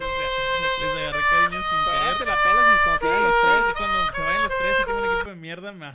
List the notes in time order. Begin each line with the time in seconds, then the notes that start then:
0.00 C5
1.11 D5
1.51 D#5
2.25 D5
3.00 A#4
3.74 D#5
4.13 C#5
4.49 C5
4.86 A#4